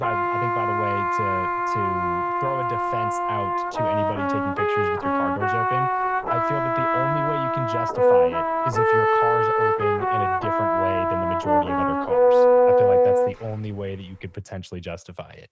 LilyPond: \new Staff \with { instrumentName = "trombone" } { \time 4/4 \tempo 4 = 144 f'1~ | f'1~ | f'4 dis'4 cis'4 gis'4 | cis'4 fis'2 e'4~ |
e'2. b4 | e'4 a'2~ a'8 gis'8 | fis'4 e'2~ e'8 d'8 | cis'4 b2. | }